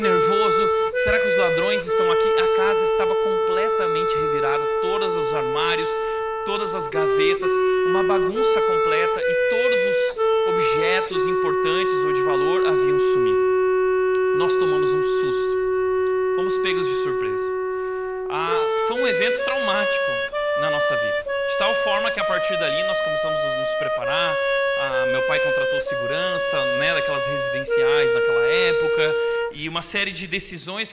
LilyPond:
\new Staff \with { instrumentName = "clarinet" } { \time 4/4 \tempo 4 = 65 a'4 b'4 a'2~ | a'2.~ a'8 g'8 | fis'4 a'4 b'4 a'4 | fis'1~ |
fis'1 | a'8 b'8 cis''4 d''4 cis''4 | dis''2 cis''4 c''4 | cis''2 ais'2 | }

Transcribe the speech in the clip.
nervoso. Será que os ladrões estão aqui? A casa estava completamente revirada, todos os armários, todas as gavetas, uma bagunça completa e todos os objetos importantes ou de valor haviam sumido. Nós tomamos um susto. Fomos pegos de surpresa ah, foi um evento traumático na nossa vida. De tal forma que a partir dali nós começamos a nos preparar. Ah, meu pai contratou segurança, né, daquelas residenciais naquela época, e uma série de decisões